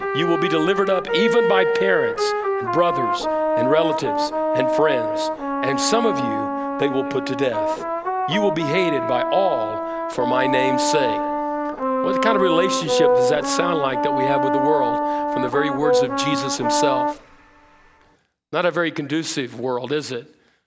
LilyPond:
\new Staff \with { instrumentName = "trombone" } { \time 4/4 \tempo 4 = 112 g'2 ais'2 | gis'8 g'8 f'4 dis'4. d'8 | dis'2 cis'2~ | cis'2 dis'8 e'8 fis'8 dis'8 |
e'2. d'4~ | d'2 c'2 | b4 cis'4 d'2~ | d'4 cis'8 b8 cis'4 d'4 | }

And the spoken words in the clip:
You will be delivered up even by parents and brothers and relatives and friends, and some of you they will put to death. You will be hated by all for my name's sake. What kind of relationship does that sound like that we have with the world from the very words of Jesus himself? Not a very conducive world, is it?